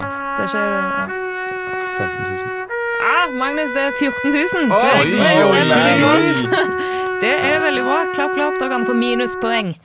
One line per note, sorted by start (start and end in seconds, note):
0.00 1.07 C#4
1.07 2.68 F#4
2.69 3.19 A#4
3.19 5.33 B4
5.36 6.43 A#4
6.43 9.65 F#4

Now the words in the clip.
grøt. Det er ikke ja. Ja, 15 000. Ah, Magnus, det er 14 000. Oi, det, er oi, oi. det er veldig bra. Klapp, klapp. Dere kan få minuspoeng.